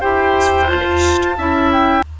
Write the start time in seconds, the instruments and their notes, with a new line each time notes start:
0.00 bassoon E4, clarinet G4, oboe C5, flute G5
0.66 clarinet F4, bassoon F4, flute A5
1.37 bassoon C#4, clarinet E4, oboe E5
1.72 flute G5